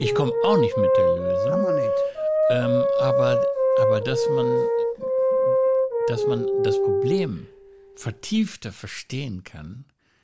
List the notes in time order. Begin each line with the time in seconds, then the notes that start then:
0.00 G#4
0.24 A#4
0.71 C5
1.17 C#5
2.15 D#5
2.60 C#5
3.55 C5
4.00 A#4
4.99 C5
5.90 A#4
6.14 G#4
6.36 G4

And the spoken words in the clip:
Ich komme auch nicht mit der Lösung. Kann man nicht. Ähm, aber, aber dass man, dass man das Problem vertiefter verstehen kann,